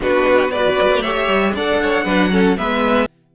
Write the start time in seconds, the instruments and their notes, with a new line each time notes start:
0.00 cello B3, viola D4, violin F#4 B4
0.51 viola F#4, violin B4 D5
1.01 cello A3, viola G4, violin C#5 E5
1.28 cello G3
1.54 cello D4, viola A4, violin D5 F#5
1.81 violin C#5
2.04 cello F#3, viola D4, violin B4
2.30 viola C#4, violin A4
2.56 cello G#3, viola B3, violin B4 E5